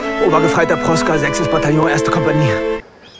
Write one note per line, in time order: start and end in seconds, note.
0.00 0.57 A3
0.00 0.57 C#4
0.00 0.57 A4
0.00 0.28 E5
0.29 0.57 F5
0.57 1.68 G#3
0.57 1.12 B3
0.57 1.67 B4
0.57 1.12 E5
1.12 2.79 E4
1.12 1.67 D5
1.67 2.80 A3
1.67 2.78 A4
1.67 2.80 C5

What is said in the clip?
Obergefreiter Proska, 6. Bataillon, 1. Kompanie.